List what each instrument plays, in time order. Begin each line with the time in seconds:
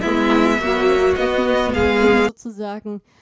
0.00 cello G#3, viola B3, violin E4 E5
0.58 viola F#3, cello A#3, violin F#4
1.15 cello B3, viola B3, violin D#5
1.73 cello G#3, violin G#4 F5